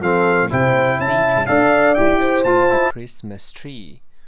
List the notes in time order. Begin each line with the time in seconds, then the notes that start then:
0.00 F3 C4 A4 F5
0.49 C3 E4 C5 G5
0.98 C#4 E5 A5
1.46 D4 A4 D5 F5
1.94 E4 G4 G5
2.20 C5
2.43 F4 A5
2.69 E4